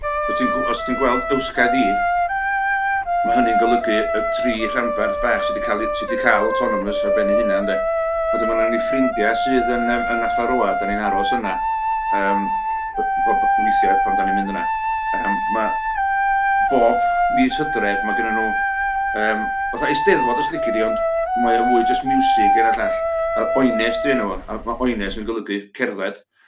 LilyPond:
\new Staff \with { instrumentName = "flute" } { \time 4/4 \tempo 4 = 79 d''4 e''4 f''4 g''4 | f''4 e''4 d''2 | c''4 d''4 e''2 | f''2~ f''8 g''8 a''4~ |
a''4 g''2 a''4~ | a''4 g''4 f''4 g''4~ | g''2 a''4 e''4 | fis''4 g''4 e''2 | }